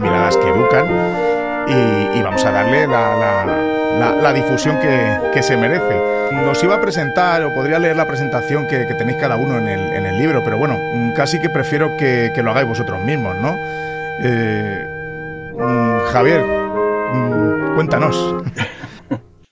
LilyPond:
<<
  \new Staff \with { instrumentName = "trumpet" } { \time 4/4 \tempo 4 = 104 f''2. g''4 | a''4 ais''4 g''2 | gis''4 g''4 f''2 | g''1~ |
g''1~ | g''1~ | g''2. d''4 | dis''4 c''4 ais'4 gis'4 | }
  \new Staff \with { instrumentName = "horn" } { \time 4/4 a'8 ais'8 c''8 a'8 ais'2 | c''4 d''4 ais'2 | c''4 g'4 c''4 ais'4~ | ais'1~ |
ais'1~ | ais'1~ | ais'1~ | ais'4. gis'4 g'8 f'4 | }
  \new Staff \with { instrumentName = "trombone" } { \time 4/4 c'4 f'8 dis'8 d'2 | dis'4 f'4 dis'2~ | dis'2. d'4 | dis'1~ |
dis'1~ | dis'1~ | dis'2. f'4 | dis'2~ dis'8 cis'8 c'4 | }
  \new Staff \with { instrumentName = "tuba" } { \time 4/4 f8 g8 a8 f8 ais4 g4 | c'4 ais4 dis'4 d'4 | c'4 ais4 gis4 ais4 | dis1~ |
dis1~ | dis1~ | dis2. ais4 | g4 gis4 dis4 f4 | }
>>